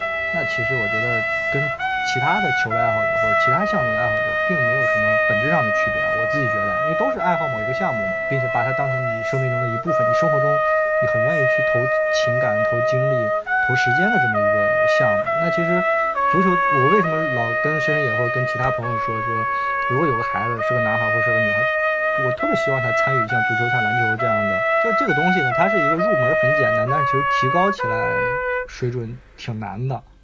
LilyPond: \new Staff \with { instrumentName = "trumpet" } { \time 4/4 \tempo 4 = 67 e''2 fis''4 e''4 | dis''1 | e''2. dis''4~ | dis''2. fis''4 |
dis''4 e''4 cis''4 dis''4~ | dis''4 cis''2 dis''4~ | dis''4 e''4 fis''4 e''4 | fis''8 e''8 dis''4 cis''4 b'4 | }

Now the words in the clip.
那其实我觉得跟其他的球类爱好者或者其他项目的爱好者并没有什么本质上的区别啊。我自己觉得，因为都是爱好某一个项目，并且把它当成你生命中的一部分，你生活中你很愿意去投情感、投精力、投时间的这么一个项目。那其实足球，我为什么老跟深深野或者跟其他朋友说说，如果有个孩子是个男孩或者是个女孩，我特别希望他参与像足球、像篮球这样的。就这个东西呢，它是一个入门很简单，但是其实提高起来水准挺难的，